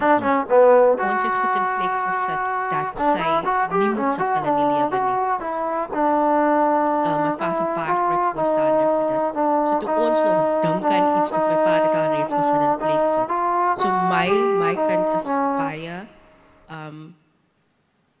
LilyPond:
\new Staff \with { instrumentName = "trombone" } { \time 4/4 \tempo 4 = 122 d'8 cis'8 b4 fis'2~ | fis'2 d'8 e'8 fis'8 g'8 | cis'8 fis'8 d'4 fis'4 e'4 | d'2. e'4 |
f'4 dis'2 d'4 | dis'2 d'4 dis'4~ | dis'4 d'4 dis'4 f'4 | fis'4 g'4 dis'4 cis'4 | }